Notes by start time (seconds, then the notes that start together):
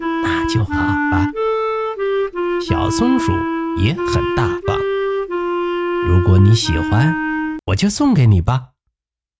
0.00 E4
0.67 D4
1.32 A4
1.96 G4
2.32 F4
2.65 E4
3.94 F4
4.62 G4
5.27 F4
6.61 D#4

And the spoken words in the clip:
那就好了。小松鼠也很大方，如果你喜欢，我就送给你吧。